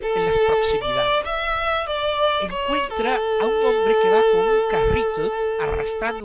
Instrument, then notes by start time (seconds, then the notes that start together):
violin
0.02 A4
0.81 D5
1.25 E5
1.86 D5
2.50 C#5
2.89 A4